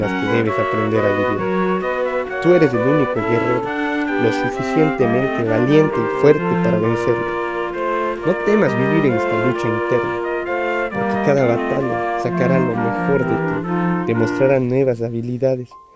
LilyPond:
<<
  \new Staff \with { instrumentName = "trumpet" } { \time 4/4 \tempo 4 = 132 fis''4 e''4 dis''4 cis''4 | dis''8 e''8 fis''4 d''4 e''4 | fis''4 g''4 e''8 f''8 dis''4 | d''4 c''2 d''4~ |
d''4 c''4 d''4 dis''4 | f''4 d''4. dis''8 f''4 | d''8 dis''8 f''8 dis''8 d''4 c''4 | ais'2 a'4 ais'4 | }
  \new Staff \with { instrumentName = "saxophone" } { \time 4/4 ais'8 b'8 cis''4 b'4 ais'4 | b'4 cis''4 b'4 a'4~ | a'4 g'2. | f'8 ais'4. a'4 ais'4~ |
ais'4 c''4 ais'2 | c''4 ais'2 c''4 | ais'4 f'2~ f'8 dis'8 | d'4 g'4 f'2 | }
  \new Staff \with { instrumentName = "clarinet" } { \time 4/4 cis'4 fis'2.~ | fis'2. e'4 | d'2 c'4 ais8 c'8 | d'8 dis'16 f'16 g'4 f'2~ |
f'2. g'4 | f'1 | ais4 c'4 ais4 a4 | ais4 c'8 d'8 dis'4 d'4 | }
  \new Staff \with { instrumentName = "cello" } { \time 4/4 fis8 gis8 ais4 b4 fis4 | b4 ais4 b4 cis'4 | d'4 b4 c'4 g8 a8 | ais8 g8 dis8 c8 f4 ais,4 |
ais4 a4 ais8 a8 g4 | a4 ais2 a4 | g4 a4 ais4 f4 | g8 f8 e4 f4 ais,4 | }
>>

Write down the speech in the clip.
las que debes aprender a lidiar. Tú eres el único guerrero, lo suficientemente valiente y fuerte para vencerlo. No temas vivir en esta lucha interna, porque cada batalla sacará lo mejor de ti, te mostrará nuevas habilidades